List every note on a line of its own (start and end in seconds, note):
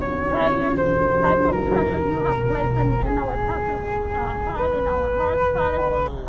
0.00 0.76 C#5
0.76 1.52 C5
1.52 3.04 A#4
3.04 4.56 G#4
4.56 6.08 B4